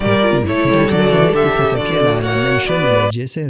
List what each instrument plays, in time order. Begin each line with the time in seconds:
0.00 cello G3, viola G4, violin A#4 D5
0.22 viola F4
0.44 cello A3, viola E4, violin A4 C#5
0.70 cello G3
0.89 cello F#3, viola F#4, violin D5
1.11 cello E3
1.33 cello D3, viola G4, violin E5
1.56 cello C#3
1.75 cello D3, viola F#4, violin D5
2.19 cello A#3, violin C#5 F#5
2.66 cello B3, violin B4 D5